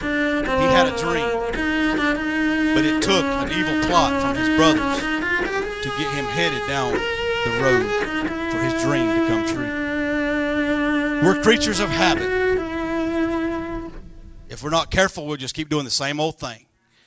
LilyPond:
\new Staff \with { instrumentName = "cello" } { \time 4/4 \tempo 4 = 138 d'4 c'4 ais4. dis'8~ | dis'8 d'8 dis'2 cis'4 | dis'4 cis'4 dis'4 cis'8 dis'8 | f'8 g'8 gis'2. |
ais'4. fis'8 gis'8 dis'8 e'4~ | e'2 d'2~ | d'2. e'4 | fis'4 e'2. | }